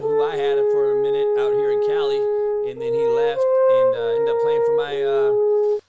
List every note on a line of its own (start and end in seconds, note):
0.00 0.30 A4
0.30 2.75 G#4
2.76 3.34 A#4
3.34 3.95 C5
3.95 4.86 A#4
4.88 5.79 G#4